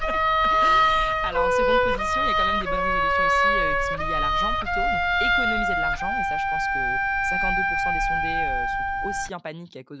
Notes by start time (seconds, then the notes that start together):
0.00 D#5
1.32 B4
1.98 D#5
2.65 C#5
3.98 D#5
4.65 F5
5.98 G5